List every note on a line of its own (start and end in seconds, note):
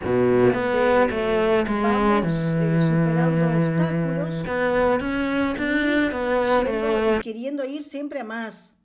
0.04 0.53 B2
0.53 1.09 B3
1.10 1.66 A3
1.67 2.22 G#3
2.22 4.44 E3
4.46 5.00 B3
5.00 5.55 C#4
5.57 6.11 D4
6.11 6.66 B3
6.66 7.21 A3